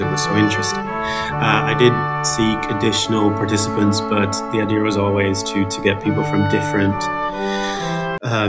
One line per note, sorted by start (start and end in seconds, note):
0.00 0.21 D3
0.00 0.84 F#4
0.00 7.32 A4
0.00 0.84 D5
0.22 0.44 E3
0.44 0.65 F#3
0.67 0.86 G3
0.85 1.29 A3
0.85 1.28 E4
0.85 1.28 C#5
1.29 2.58 D3
1.29 3.02 F#4
1.29 3.01 D5
2.58 3.01 D4
3.01 6.03 A3
3.01 6.04 C#4
3.01 6.03 E5
6.03 6.89 D3
6.03 7.78 D4
6.03 6.89 F#5
6.91 7.32 F#3
6.91 7.32 D5
7.32 7.75 G3
7.32 8.18 G4
7.32 7.75 B4
7.78 8.18 E3
7.78 8.18 E4
7.78 8.18 C5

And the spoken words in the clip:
it was so interesting. Uh, I did seek additional participants, but the idea was always to to get people from different uh,